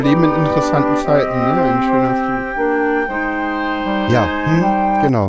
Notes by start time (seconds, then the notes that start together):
0.00 B3 D#4 G4 D5
0.57 D4
1.03 C4 D#5
1.56 C5
2.07 G5
2.55 A#3 D4
3.07 G#3 D#4 C5
3.84 G3
4.10 G#3 G#5
4.58 G3 G5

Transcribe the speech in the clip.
leben in interessanten Zeiten, ne? Ein schöner Fluch. Ja, hm, genau.